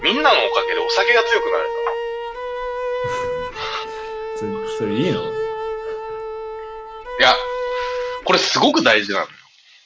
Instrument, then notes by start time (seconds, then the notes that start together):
violin
0.00 A#4
2.34 B4
3.53 A4
7.04 B4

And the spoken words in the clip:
みんなのおかげでお酒が強くなれた。それ、それいいの？いや、これすごく大事なのよ。